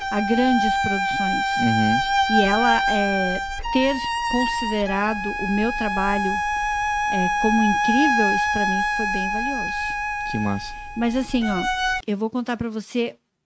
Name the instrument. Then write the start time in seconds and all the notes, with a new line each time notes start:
violin
0.00 G5
3.63 A#5
4.85 G#5
11.41 F#5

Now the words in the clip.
A grandes produções. Uhum. E ela é, ter considerado o meu trabalho é, como incrível, isso para mim foi bem valioso. Que massa. Mas assim, ó, eu vou contar para você